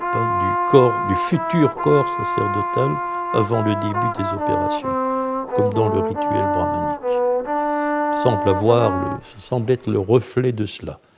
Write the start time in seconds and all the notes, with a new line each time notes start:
0.00 F4
1.32 E4
1.78 F4
3.51 E4
3.93 F4
4.16 E4
4.38 D4
4.81 C4
5.50 B3
5.72 A3
6.14 D4
7.01 B3
7.45 D4
8.66 B3
8.76 C#4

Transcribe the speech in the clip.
du corps, du futur corps sacerdotal avant le début des opérations? Comme dans le rituel brahmanique. Semble avoir le, semble être le reflet de cela.